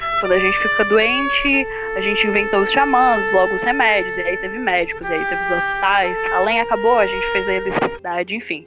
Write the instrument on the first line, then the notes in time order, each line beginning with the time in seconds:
oboe
0.00 E5
0.24 D5
0.99 C#5
1.52 A4
5.02 G4
6.02 A4
6.48 A#4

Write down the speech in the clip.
Quando a gente fica doente, a gente inventou os xamãs, logo os remédios, e aí teve médicos, e aí teve os hospitais. Além acabou, a gente fez a eletricidade, enfim.